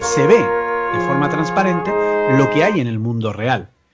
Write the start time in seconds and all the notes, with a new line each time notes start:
0.00 A#3 F4 A#4 C#5
0.91 F3 G#4
1.84 G#3 D#4 C5